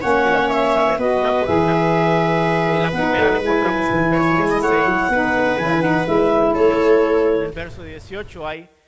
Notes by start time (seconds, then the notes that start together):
0.00 A#3 C#4 C#5 F#5
0.51 E5
0.97 B3 F#4 B4 D#5
1.45 E3 G#4 E5
2.92 B3 D#4 F#5
3.17 A3
3.39 G#3 E4 G#5
3.62 F#3
3.90 E3
4.13 C#5
4.37 G#3
4.50 D#5
4.61 A3 C#5 F#5
4.85 F#3
5.09 B3 D#4 B4
5.57 E3 E4 G#5
5.81 D#4 F#5
6.05 G#3 E4 E5
6.53 A3 A4 C#5